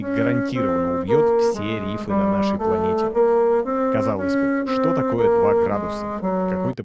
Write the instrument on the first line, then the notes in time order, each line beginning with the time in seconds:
bassoon
0.00 C#4
0.54 C4
1.07 A#3
1.53 G#3
2.08 G3
2.58 A3
3.14 A#3
3.63 C4
4.17 C#4
4.65 C4
5.17 A#3
5.71 G#3
6.21 F#3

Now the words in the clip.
гарантированно убьет все рифы на нашей планете. Казалось бы, что такое 2 градуса? Какой-то